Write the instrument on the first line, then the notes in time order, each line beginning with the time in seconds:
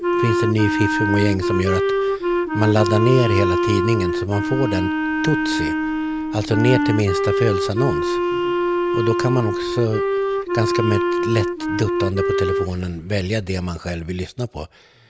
clarinet
0.00 F4
0.54 D#4
1.38 F4
1.63 G4
2.19 F4
2.46 D#4
2.74 F4
4.29 D#4
6.47 D4
7.03 G4
7.73 F4
9.89 G4
10.46 F4
11.56 D#4
11.83 F4
12.13 G4